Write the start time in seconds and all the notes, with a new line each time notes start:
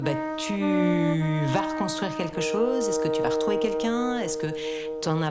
0.00 D#4
0.59 D4
1.18 D#4
2.32 D#3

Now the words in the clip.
bah, tu vas reconstruire quelque chose? Est-ce que tu vas retrouver quelqu'un? Est-ce que tu en as